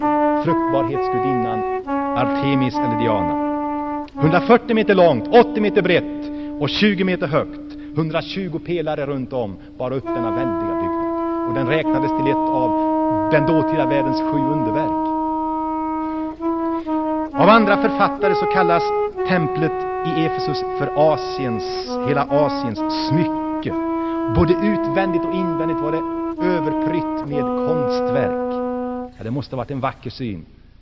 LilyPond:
\new Staff \with { instrumentName = "saxophone" } { \time 4/4 \tempo 4 = 66 d'8 e'8 fis'4 cis'4 d'4~ | d'8 cis'8 d'2.~ | d'2. e'4~ | e'4 dis'2.~ |
dis'2 e'8 dis'8 cis'4 | gis'4 fis'2. | b8 cis'8 dis'4 e'2~ | e'4 dis'4 b2 | }